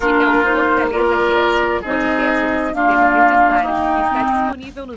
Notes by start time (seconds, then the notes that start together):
0.00 A#3 D4 F4 A#4
0.44 D#4 C5
0.92 F4 A#4 D5
1.81 C4 D#4 G#4 D#5
2.73 A#3 D4 F4 F5
3.62 D#4 G5
4.09 C4